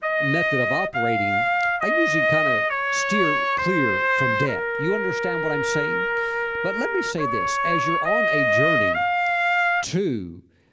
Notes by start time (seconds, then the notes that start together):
0.02 D#5
0.93 F5
1.80 D#5
2.70 C#5
3.57 C5
4.48 A#4
7.18 C#5
8.04 D#5
8.94 F5